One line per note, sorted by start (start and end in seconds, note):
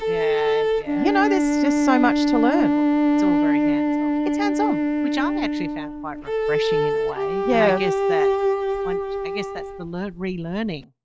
0.00 0.84 A4
0.84 6.22 D4
6.25 7.14 A4
7.14 9.83 G4